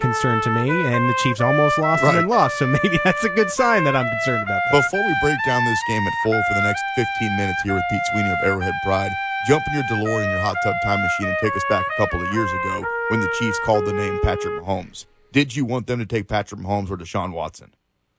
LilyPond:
\new Staff \with { instrumentName = "trumpet" } { \time 4/4 \tempo 4 = 131 a'4. b'8 c''4 d''4 | e''4 d''2~ d''8. c''16~ | c''8. e''4 f''4 g''4 a''16~ | a''8. ais''4 f''4 g''4~ g''16~ |
g''8. f''2 g''4~ g''16~ | g''2 dis''4 f''4~ | f''8 dis''8 cis''4 dis''8 cis''8 c''4 | ais'2 gis'2 | }